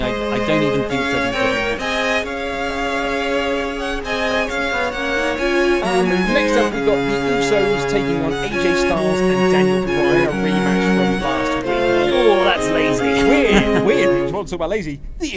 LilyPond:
<<
  \new Staff \with { instrumentName = "violin" } { \time 4/4 \tempo 4 = 134 dis''2 f''4 g''4 | gis''4 f''2.~ | f''8 fis''8 gis''4 f''4 fis''4 | gis''4 ais''8 gis''4 fis''8 f''4~ |
f''2~ f''8 fis''8 gis''4 | ais''2 gis''4 fis''4~ | fis''2 f''4 cis''4 | dis''4 f''4 dis''4 cis''4 | }
  \new Staff \with { instrumentName = "violin" } { \time 4/4 c''2 cis''2 | dis''4 cis''2.~ | cis''4 dis''4 cis''2~ | cis''2 c''4 gis'4~ |
gis'2. cis''4~ | cis''2~ cis''8 b'8 ais'4~ | ais'4 cis''4 c''4 ais'4 | gis'1 | }
  \new Staff \with { instrumentName = "viola" } { \time 4/4 gis'2. ais'4 | gis'1~ | gis'2. cis'8 dis'8 | f'4 fis'8 f'8 dis'4 cis'4~ |
cis'2. f'4 | fis'2 f'4 cis'4~ | cis'4 dis'4 f'2 | dis'4 cis'4 c'4 f'4 | }
  \new Staff \with { instrumentName = "cello" } { \time 4/4 gis2 cis'4 c'8 ais8 | c'4 cis'2.~ | cis'4 c'4 cis'8 b8 ais4 | cis'4 fis4 gis4 cis4~ |
cis2. cis'4 | fis2 cis4 fis4~ | fis4 ais4 a4 ais4 | c'4 cis'4 gis4 cis4 | }
>>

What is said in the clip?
I, I don't even think WWE are that uh, depraved to fake something like that. Yeah. Um, next up, we got the Usos taking on AJ Styles and Daniel Bryan, a rematch from last week. Oh, that's lazy. Weird, weird. If you want to talk about lazy, the